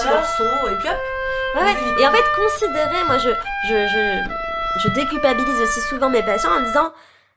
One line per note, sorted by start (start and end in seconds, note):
0.00 0.86 E5
0.88 1.72 C5
1.72 2.58 D5
2.60 3.44 E5
3.44 4.29 G5
4.29 5.13 E5
5.13 5.99 D5
6.01 6.85 E5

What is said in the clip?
Voilà. morceaux, et puis hop. Ouais, ouais. Et en fait, considérer, moi, je, je, je, je déculpabilise aussi souvent mes patients en disant,